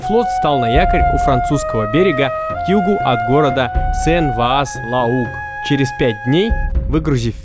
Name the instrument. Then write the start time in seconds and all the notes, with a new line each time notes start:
flute
0.00 F#5
0.49 F5
1.51 D#5
2.53 F5
3.60 F#5
4.64 G#5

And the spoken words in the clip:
флот встал на якорь у французского берега к югу от города Сен-Вааст-ла-Уг. Через пять дней, выгрузив